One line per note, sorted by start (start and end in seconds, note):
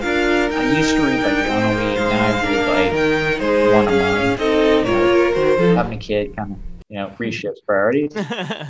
0.00 0.50 D4
0.00 0.50 F4
0.00 1.47 A#4
0.00 0.48 F5
0.50 1.21 D#4
0.50 2.42 D#4
0.50 1.95 G5
1.21 1.45 D4
1.47 1.71 C4
1.47 2.44 C5
1.72 1.96 A#3
1.95 2.43 G#3
1.95 2.92 F5
2.42 2.92 A#3
2.42 2.89 D4
2.42 3.40 A#4
2.89 3.40 D#3
2.89 3.86 D#4
2.89 3.39 G5
3.39 3.88 G#3
3.39 4.37 G#4
3.39 3.87 C5
3.88 4.37 C#4
3.88 4.37 F5
4.37 4.86 C4
4.37 4.86 D#4
4.37 4.84 A4
4.37 4.84 D#5
4.84 5.35 A#3
4.84 5.33 F4
4.84 5.57 A#4
4.84 5.32 C#5
5.33 5.58 D#3
5.33 5.57 F#4
5.33 5.81 C5
5.57 5.82 F3
5.57 5.68 F4
5.57 5.81 A4
5.68 5.80 D#4